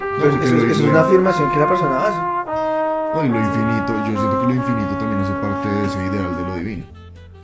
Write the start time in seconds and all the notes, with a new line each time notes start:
0.00 G4
0.85 C4
1.24 F4
2.46 D#4
3.30 C#4
4.13 C4
4.55 C#4